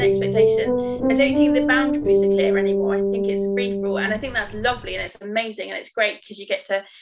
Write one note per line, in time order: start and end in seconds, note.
0.00 0.33 G3
0.33 0.64 A3
0.64 0.99 B3
1.01 1.33 C4
1.33 2.01 D4
2.05 4.09 G3